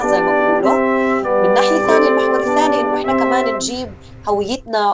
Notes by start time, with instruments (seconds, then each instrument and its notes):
0.00 tuba B3, trombone D4, horn G4, trumpet D5
0.62 trombone C4, tuba C4, trumpet E5
1.21 tuba G3, trombone B3, trumpet D5
1.84 tuba A3, trombone C4
2.43 tuba B3, trombone D4
3.03 trombone C4, tuba C4, trumpet E5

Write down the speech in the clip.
زي ما بقولوا. من ناحية ثانية المحور الثاني إنه إحنا كمان نجيب هويتنا